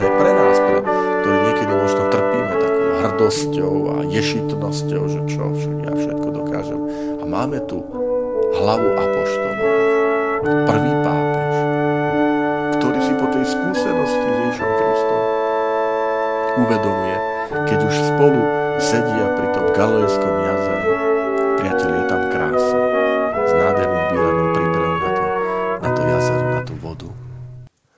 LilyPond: <<
  \new Staff \with { instrumentName = "trumpet" } { \time 4/4 \tempo 4 = 72 g'4 d''4 e''2 | fis''1~ | fis''2~ fis''8 e''4.~ | e''8 fis''2.~ fis''8~ |
fis''8 gis''4 a''2~ a''8~ | a''4 fis''2. | e''2 fis''4 dis''4 | e''8 dis''8 cis''2 b'4 | }
  \new Staff \with { instrumentName = "horn" } { \time 4/4 d'4 a'4 b'4 a'4~ | a'1~ | a'4. b'2 a'8~ | a'1~ |
a'8 b'4 cis''2~ cis''8~ | cis''4 a'2 b'4~ | b'4 a'8 g'8 fis'2 | b'2 ais'4 fis'4 | }
  \new Staff \with { instrumentName = "trombone" } { \time 4/4 b4 d'2 cis'4 | d'1~ | d'2.~ d'8 cis'8~ | cis'8 d'2.~ d'8~ |
d'4. e'2~ e'8~ | e'4 d'2.~ | d'4 cis'2 b8 cis'8 | b4 gis'4 fis'8 e'8 dis'4 | }
  \new Staff \with { instrumentName = "tuba" } { \time 4/4 g4 fis4 g4 a4 | d2. d'4~ | d'4 cis'8 b8 a8 g4 a8~ | a8 d2 d'4 c'8~ |
c'8 b4 a2~ a8~ | a4 d4 d'8 cis'8 b8 a8 | g4 a4 ais4 b8 ais8 | gis8 fis8 e4 fis4 b,4 | }
>>